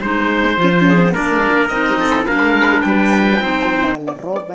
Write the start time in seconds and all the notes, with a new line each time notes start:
0.00 G#3 D#4 C5
0.56 F3 F4
0.86 G#4
1.12 A#3 D4 A#4 D5
1.67 C4 D#4 D#5
1.99 A4
2.25 A#3 D4 A#4 F5
2.53 G#3
2.81 G3 B4 G5
3.39 C4 D#4 C5